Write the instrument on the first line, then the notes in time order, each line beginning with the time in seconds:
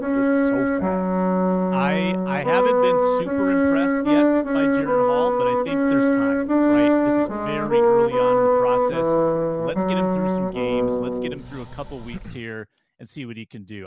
bassoon
0.00 C#4
0.80 F#3
2.42 B3
3.24 C#4
4.04 D4
4.44 C#4
4.85 B3
5.65 C#4
6.47 D4
7.28 G#3
7.69 A#3
8.10 B3
8.90 E3
9.74 F#3
10.52 B2